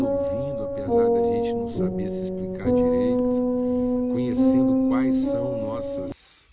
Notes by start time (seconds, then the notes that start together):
0.00 C#4
0.87 A#3
1.77 F#3
2.64 B3
4.36 C4
5.23 C#4